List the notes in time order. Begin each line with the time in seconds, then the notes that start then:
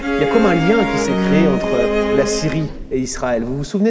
0.00 C#4 G#4 F5
0.29 C4
0.57 A#3 A#4
0.83 G#3
1.07 F#3 D#5
1.59 G#3 C4 G#4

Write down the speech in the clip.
il y a comme un lien qui s'est créé entre la Syrie et Israël. Vous vous souvenez